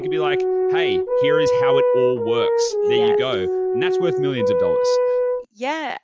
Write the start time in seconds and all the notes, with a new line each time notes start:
0.00 F#4
1.07 B4
2.17 A#4
2.70 G#4
3.28 F#4
4.36 B4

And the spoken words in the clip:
could be like, hey, here is how it all works. There yes. you go. And that's worth millions of dollars. Yeah,